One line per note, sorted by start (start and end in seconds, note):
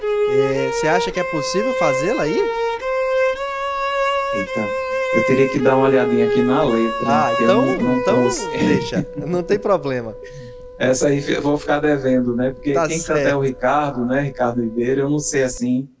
0.00 0.55 G#4
0.55 1.10 A#4
1.14 2.23 C5
2.23 2.79 A#4
2.80 3.35 C5
3.35 4.46 C#5
4.46 5.57 C5
5.59 6.68 G#4
6.68 7.79 C#5
7.80 8.36 B4
8.37 8.92 A#4
8.92 15.58 B4